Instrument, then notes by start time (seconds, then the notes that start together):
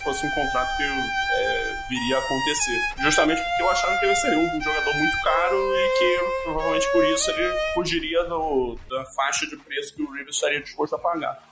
violin
0.00 G5
1.95 A#5
2.59 G#5
2.97 G5
3.28 F5
4.59 G5
5.24 C5
6.59 C#5
7.20 D#5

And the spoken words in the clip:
fosse um contrato que é, viria a acontecer. Justamente porque eu achava que ele seria um, jogador muito caro e que provavelmente por isso ele fugiria do, da faixa de preço que o Ravens estaria disposto a pagar,